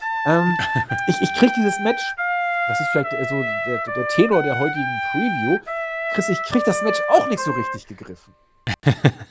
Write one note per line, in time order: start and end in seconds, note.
0.00 0.86 A5
0.88 2.17 G5
2.17 3.03 F5
3.03 3.87 E5
3.87 4.30 D5
4.31 4.75 F#5
4.75 5.61 G5
5.66 6.50 E5
6.50 7.37 D5
7.37 7.80 C5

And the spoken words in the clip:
Ähm, ich ich kriege dieses Match das ist vielleicht, äh, so der der Tenor der heutigen Preview. Chris, ich kriege das Match auch nicht so richtig gegriffen.